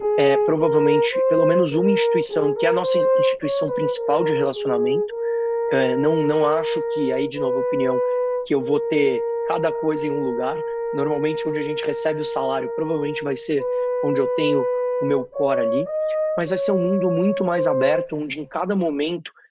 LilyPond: \new Staff \with { instrumentName = "horn" } { \time 4/4 \tempo 4 = 106 gis'4 ais'4 c''4 ais'4 | gis'8 ais'8 c''4 cis''8 b'8 ais'4 | gis'4 ais'2.~ | ais'4 b'2 ais'4~ |
ais'1~ | ais'1 | b'2. cis''4 | dis''4 cis''2 c''4 | }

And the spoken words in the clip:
é, provavelmente pelo menos uma instituição que é a nossa instituição principal de relacionamento. É, não, não acho que, aí de novo, opinião, que eu vou ter cada coisa em um lugar. Normalmente, onde a gente recebe o salário, provavelmente vai ser onde eu tenho o meu core ali. Mas vai ser um mundo muito mais aberto, onde em cada momento